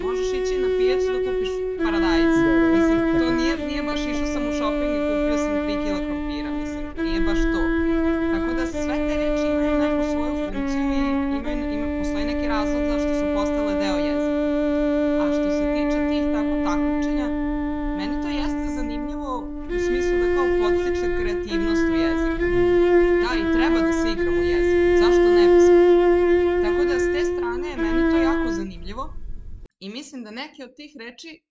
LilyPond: \new Staff \with { instrumentName = "viola" } { \time 4/4 \tempo 4 = 67 fis'2 e'2 | d'2.~ d'8. e'16~ | e'4.~ e'16 d'2 cis'16~ | cis'8. d'2.~ d'16~ |
d'1~ | d'2 f'2 | e'4 f'4 e'4 f'4~ | f'2. e'4 | }